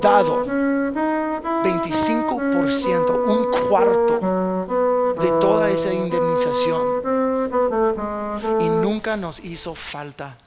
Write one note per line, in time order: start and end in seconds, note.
0.00 0.45 B3
0.45 0.92 C#4
0.94 1.41 D#4
1.43 1.88 E4
1.88 2.35 D#4
2.35 2.81 C#4
2.81 3.74 B3
3.76 4.20 A#3
4.20 4.67 F#3
4.67 5.14 B3
5.15 6.08 E3
6.08 7.02 B3
7.03 7.50 C4
7.51 7.69 B3
7.69 7.93 A3
7.96 8.41 G#3
8.41 8.88 A3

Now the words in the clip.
dado 25%, un cuarto de toda esa indemnización. Y nunca nos hizo falta